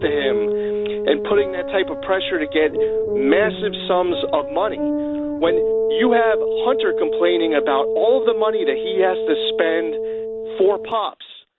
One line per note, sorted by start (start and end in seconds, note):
0.00 1.35 G#3
1.35 2.71 C#4
2.73 3.06 A3
3.06 3.40 G#3
3.40 4.08 F#3
4.09 4.75 C#4
4.75 5.43 D4
5.45 10.91 A3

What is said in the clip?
to him and putting that type of pressure to get massive sums of money. When you have Hunter complaining about all of the money that he has to spend for pops.